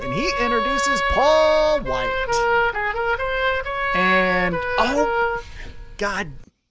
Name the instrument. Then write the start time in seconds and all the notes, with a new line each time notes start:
oboe
0.00 C#5
1.85 C5
2.27 A#4
2.73 G#4
2.94 A#4
3.18 C5
3.64 C#5
4.52 B4
4.95 A#4